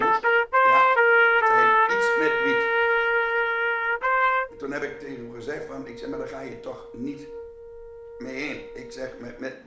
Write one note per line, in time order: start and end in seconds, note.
0.00 0.20 A4
0.23 0.47 A#4
0.52 0.96 C5
0.96 1.41 A#4
1.41 1.88 A4
1.88 4.00 A#4
4.01 4.48 C5
4.48 9.43 A#4